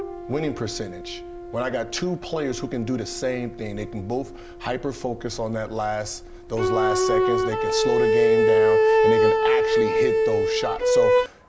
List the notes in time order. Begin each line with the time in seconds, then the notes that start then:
0.00 F4
6.58 F#4
7.50 A4
10.79 B4